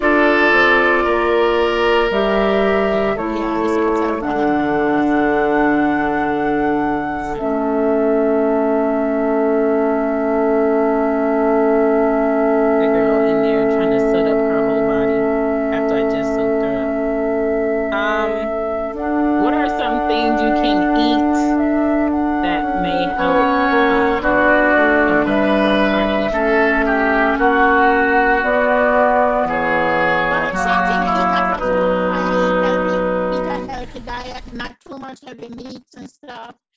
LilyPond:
<<
  \new Staff \with { instrumentName = "flute" } { \time 4/4 \tempo 4 = 57 d''2 e''4 cis''4 | fis''2. e''4~ | e''1~ | e''1~ |
e''2 fis''2~ | fis''8 e''8 fis''2 d''4 | e''2 fis''4 d''4 | cis''2 b'2 | }
  \new Staff \with { instrumentName = "oboe" } { \time 4/4 a'4 ais'2 a'4~ | a'1~ | a'1~ | a'1~ |
a'1~ | a'2 cis''4 fis'4 | b'4 a'8 g'8 fis'2 | gis'4 fis'8 e'8 dis'2 | }
  \new Staff \with { instrumentName = "clarinet" } { \time 4/4 f'2 g'4 e'4 | d'2. cis'4~ | cis'1~ | cis'1~ |
cis'2 d'2~ | d'2 cis'4 d'4~ | d'4 cis'2 b4~ | b4 ais4 fis2 | }
  \new Staff \with { instrumentName = "bassoon" } { \time 4/4 d'8 c'8 ais4 g4 a4 | d2. a4~ | a1~ | a1~ |
a2 d'2~ | d'4. cis'8 b8 ais8 b8 a8 | g4 a4 ais4 b4 | e4 fis4 b,2 | }
>>